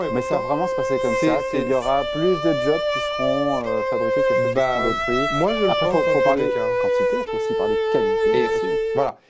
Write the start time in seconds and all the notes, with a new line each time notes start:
0.00 C5
1.81 D5
3.64 C5
4.55 E5
5.47 D5
5.91 C5
6.37 B4
7.26 A4